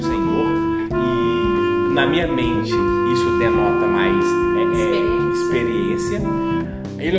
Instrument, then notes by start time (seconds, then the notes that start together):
clarinet
0.00 E4
0.90 F4
2.25 E4
2.67 F4
6.20 E4